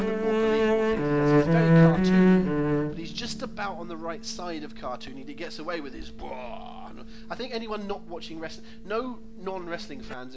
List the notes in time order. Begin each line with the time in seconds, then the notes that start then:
0.00 A3
0.98 D3
1.46 E3
1.96 F#3
2.44 D3
2.91 A3